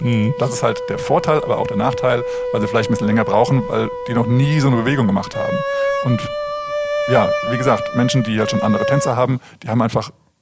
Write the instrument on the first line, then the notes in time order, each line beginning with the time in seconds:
violin
0.00 B4
5.32 C#5
6.06 D5
8.39 C#5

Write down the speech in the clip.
Mhm. Das ist halt der Vorteil, aber auch der Nachteil, weil sie vielleicht ein bisschen länger brauchen, weil die noch nie so eine Bewegung gemacht haben. Und ja, wie gesagt, Menschen, die halt schon andere Tänzer haben, die haben einfach